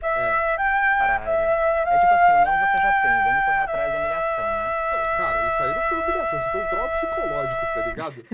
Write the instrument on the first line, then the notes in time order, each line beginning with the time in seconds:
flute
0.02 E5
0.57 G5
1.24 E5
1.85 F5
2.44 G5
3.67 E5